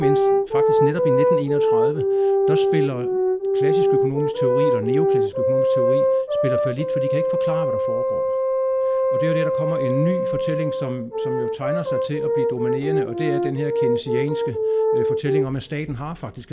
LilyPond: \new Staff \with { instrumentName = "horn" } { \time 4/4 \tempo 4 = 124 g'4 a'4 b'4 a'4 | g'2 fis'4 g'4~ | g'8 a'8 b'4 g'4 c''4~ | c''4 d''4 c''2~ |
c''1~ | c''2. a'4 | d''8 c''8 ais'4 a'8 g'8 f'4 | ais'4 a'8 ais'8 a'4. g'8 | }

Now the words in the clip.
mindst faktisk netop i 1931, der spiller klassisk økonomisk teori, eller neoklassisk økonomisk teori, spiller for lidt, for de kan ikke forklare, hvad der foregår. Og det er jo det, der kommer en ny fortælling, som, som jo tegner sig til at blive dominerende, og det er den her keynesianske øh, fortælling om, at staten har faktisk